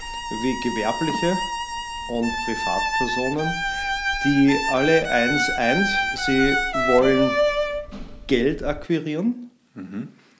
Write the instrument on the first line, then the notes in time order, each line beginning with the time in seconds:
violin
0.00 A#5
2.22 A5
3.38 G5
4.47 A5
4.75 G5
5.04 F#5
5.60 G5
6.17 F#5
6.73 E5
7.01 D5